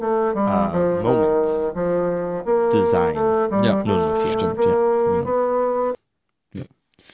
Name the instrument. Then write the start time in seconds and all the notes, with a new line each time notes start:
bassoon
0.00 A3
0.34 G3
0.72 F3
1.03 D#3
1.74 F3
2.45 A#3
3.13 A3
3.50 G3
3.85 A3
4.56 A#3
5.24 B3